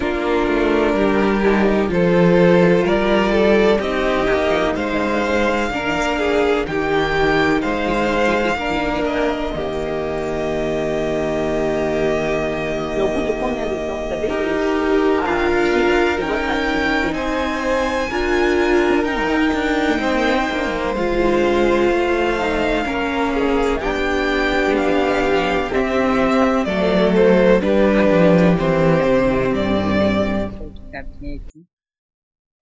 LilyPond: <<
  \new Staff \with { instrumentName = "violin" } { \time 4/4 \tempo 4 = 63 ais'2 c''4 d''4 | dis''4 f''2 g''4 | f''4. dis''2~ dis''8~ | dis''1 |
f''4 g''4 gis''2 | g''2 f''2~ | f''4 g''4 f''4 e''4 | d''8 c''8 b'4 c''4 d''4 | }
  \new Staff \with { instrumentName = "violin" } { \time 4/4 f'4 g'4 a'4 ais'8 a'8 | g'4 c''4 ais'8 gis'8 g'4 | c''4 ais'4 g'2~ | g'2. ais'4~ |
ais'2 c''4 ais'4~ | ais'4 c''2. | ais'8 gis'8 g'2. | a'4 g'2. | }
  \new Staff \with { instrumentName = "viola" } { \time 4/4 d'4. dis'8 f'2 | dis'2 d'4 dis'4~ | dis'4 d'4 ais2~ | ais2. g'4 |
f'4 dis'2 f'4 | dis'2 f'4. dis'8 | cis'4 d'2 c'4 | a4 d'4 c'2 | }
  \new Staff \with { instrumentName = "cello" } { \time 4/4 ais8 a8 g4 f4 g4 | c'8 ais8 gis4 ais4 dis4 | gis4 ais4 dis2~ | dis2. dis'4 |
d'4 cis'4 c'4 d'4 | dis'8 d'8 c'8 ais8 gis4 a4 | ais4 b2 c'4 | fis4 g8 f8 e8 c8 g,4 | }
>>